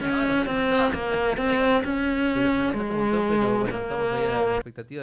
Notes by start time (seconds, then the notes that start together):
0.00 C#4
0.45 C4
0.93 A#3
1.37 C4
1.84 C#4
2.73 G#3
3.70 A#3